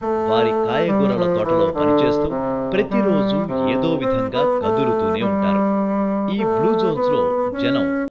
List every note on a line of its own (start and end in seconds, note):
0.01 0.87 A3
0.87 1.15 G3
1.15 1.43 F3
1.43 1.72 E3
1.73 2.28 D3
2.28 2.86 C3
2.90 3.47 G3
3.47 4.00 C3
4.00 4.29 C4
4.33 4.60 B3
4.60 5.18 A3
5.19 6.35 G3
6.37 6.94 A3
6.94 7.51 B3
7.51 8.08 C#4